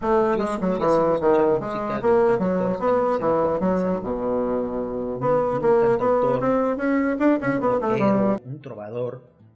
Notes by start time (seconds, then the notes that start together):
0.01 A3
0.38 G#3
0.61 F#3
0.78 E3
1.20 D#3
1.60 G#3
2.01 A#3
2.38 F#3
2.79 B3
3.19 E3
3.59 F#3
4.03 B2
5.20 B3
5.61 A#3
5.99 B3
6.40 C4
6.77 C#4
7.19 D4
7.41 C#4
7.60 B3
7.80 A3
7.98 G3